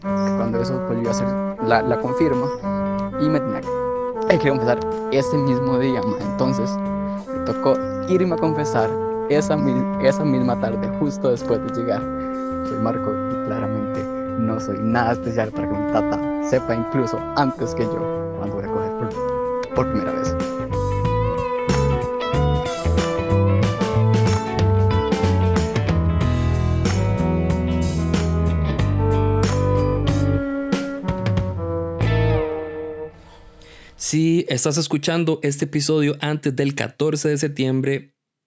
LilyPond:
\new Staff \with { instrumentName = "bassoon" } { \time 4/4 \tempo 4 = 58 g8 fis8 g8 a8 b8 g8 c'8 b8 | a4 b4 g4 c'4 | a4 g2 c'4~ | c'2. d'4 |
e'4 e4 a8 b8 c'4 | b2 e4 a4~ | a4 gis4 fis4 gis4 | a8 b8 cis'4 fis8 e8 dis4 | }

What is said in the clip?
que cuando eso pues yo iba a hacer la, la confirma y me tenía que, que confesar ese mismo día, entonces me tocó irme a confesar esa, esa misma tarde, justo después de llegar. Soy Marco y claramente no soy nada especial para que mi tata sepa incluso antes que yo cuando voy a coger por, por primera vez. Si estás escuchando este episodio antes del 14 de septiembre,